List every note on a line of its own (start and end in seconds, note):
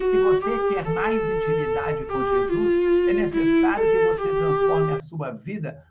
0.00 0.41 F#4
0.41 0.83 G4
0.85 2.09 A4
2.09 2.48 G4
2.48 3.32 F4
3.32 3.74 E4
3.77 4.18 A4
4.18 5.00 G4